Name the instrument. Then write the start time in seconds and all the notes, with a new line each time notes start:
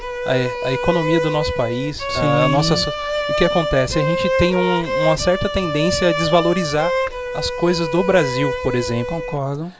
violin
0.00 B4
1.98 C#5
2.58 D5
3.90 C5
4.51 A#4
4.85 C5
5.18 D5
6.77 C5
7.10 B4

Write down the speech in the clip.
A, a economia do nosso país, a Sim. nossa, so- e o que acontece? A gente tem um- uma certa tendência a desvalorizar as coisas do Brasil, por exemplo, Concordo.